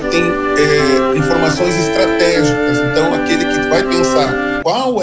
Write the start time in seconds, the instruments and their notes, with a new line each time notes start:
0.00 tuba B3, cello D4, viola G4, oboe D5
0.76 cello C4, tuba C4, oboe E5
1.17 cello D4, oboe F5
1.55 tuba C#4, cello E4, viola A4, oboe G5
2.32 cello D4, tuba D4, oboe F5
3.08 tuba B3, viola G4, oboe G5
3.84 tuba C4, cello C4, oboe E5
4.24 cello D4, oboe F5